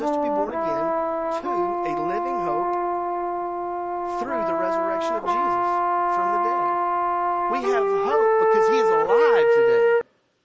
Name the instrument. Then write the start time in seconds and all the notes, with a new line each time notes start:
trombone
0.00 D4
0.49 E4
1.43 F4
4.27 E4
5.25 F4
7.63 G4
8.10 A4
9.08 A#4